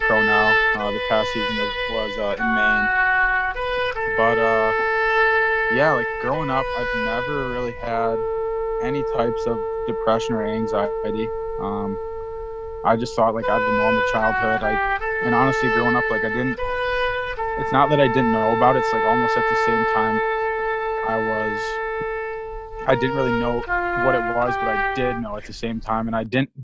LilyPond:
\new Staff \with { instrumentName = "oboe" } { \time 4/4 \tempo 4 = 76 a'4 b'2 fis'4~ | fis'8 b'8 a'2. | b'2 a'2~ | a'1~ |
a'4 b'4 fis'8 g'8 a'4~ | a'4 b'4 a'2~ | a'1~ | a'4 ais'4 f'4 g'4 | }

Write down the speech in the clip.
pro now. Uh, the past season was, was uh, in Maine, but uh, yeah, like growing up, I've never really had any types of depression or anxiety. Um, I just thought like I had a normal childhood. I and honestly, growing up, like I didn't. It's not that I didn't know about it. It's like almost at the same time, I was. I didn't really know what it was, but I did know at the same time, and I didn't